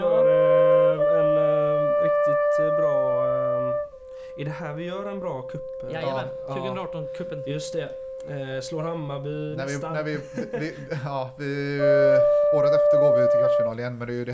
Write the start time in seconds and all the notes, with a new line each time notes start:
0.00 C5
0.97 D5
3.91 C5
11.78 D5